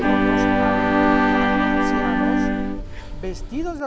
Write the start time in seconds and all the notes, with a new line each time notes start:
0.00 G2 B3 D4 G4